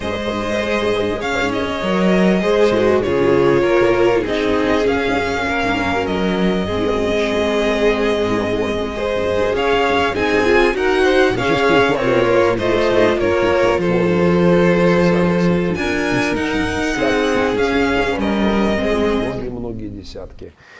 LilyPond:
<<
  \new Staff \with { instrumentName = "violin" } { \time 4/4 \tempo 4 = 99 dis''2 f''8 dis''4.~ | dis''4 cis''2 dis''4 | f''2 dis''2~ | dis''2.~ dis''8. f''16~ |
f''8. gis''4 fis''4 f''4 cis''16~ | cis''8. dis''4 cis''4 c''4~ c''16~ | c''2 gis''4 fis''4~ | fis''4 f''4 dis''2 | }
  \new Staff \with { instrumentName = "violin" } { \time 4/4 c''2 cis''2 | c''4 gis'4 ais'4 gis'4~ | gis'4 ais'2 gis'4~ | gis'2~ gis'8. c''4 cis''16~ |
cis''8. gis'4 ais'8 c''8 cis''4 f'16~ | f'8. c''4 ais'4 a'4~ a'16~ | a'2 ais'2 | gis'2 ais'4 gis'4 | }
  \new Staff \with { instrumentName = "viola" } { \time 4/4 gis'2. ais'4 | gis'8 fis'8 f'2 dis'4 | cis'2. c'4~ | c'2~ c'8. gis'4~ gis'16~ |
gis'8. dis'8 f'8 fis'4 gis'4 ais'16~ | ais'8. f'2.~ f'16~ | f'2. dis'4~ | dis'4 cis'2 c'4 | }
  \new Staff \with { instrumentName = "cello" } { \time 4/4 gis2 cis'4 fis4 | gis4 cis4 ais4 c'4 | cis'4 ais4 fis4 gis4~ | gis2.~ gis8. cis'16~ |
cis'8. c'4 dis'4 cis'4 c'16~ | c'16 ais8 a4 ais4 f4~ f16~ | f2 d'4 dis'4 | c'4 cis'4 g4 gis4 | }
>>